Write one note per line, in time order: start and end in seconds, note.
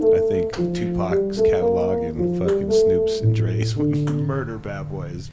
0.00 0.54 A3
0.57 1.09 F3
1.09 1.36 G3
1.37 1.60 A3
1.60 2.13 A#3
2.18 2.44 F3
2.44 2.68 G3
2.68 3.21 A3
3.21 3.75 A2
3.75 4.29 D3